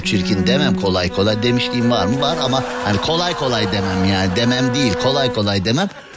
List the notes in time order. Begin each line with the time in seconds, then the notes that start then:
0.03 F#3
1.08 B3
3.22 A#3
4.30 B3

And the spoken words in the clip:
çirkin demem kolay kolay demişliğim var mı? Var ama hani kolay kolay demem yani demem değil kolay kolay demem.